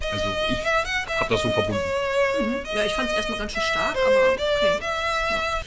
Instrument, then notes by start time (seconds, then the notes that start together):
violin
0.01 D#5
0.64 E5
0.84 F#5
1.08 E5
1.31 D#5
1.71 C#5
2.64 D#5
3.54 E5
3.94 C5
4.38 D5
4.81 E5